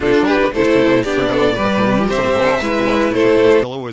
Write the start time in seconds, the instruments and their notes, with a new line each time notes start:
0.00 viola D4, cello D4, violin F4 A4
0.25 violin G4 B4
0.52 cello A3, viola E4, violin A4 C5
1.03 cello B3, viola D4, violin G4 D5
1.32 violin A4
1.54 cello G3, viola G4, violin B4
2.09 cello C4, violin C5 E5
2.60 cello G#3, viola E4, violin B4
3.11 cello A3, violin A4 C5